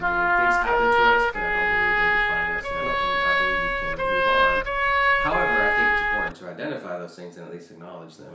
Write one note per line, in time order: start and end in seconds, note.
0.00 0.65 F4
0.65 1.32 A#4
1.34 2.63 G#4
2.63 3.96 C#5
3.97 4.64 C5
4.64 5.30 C#5
5.30 6.30 G#4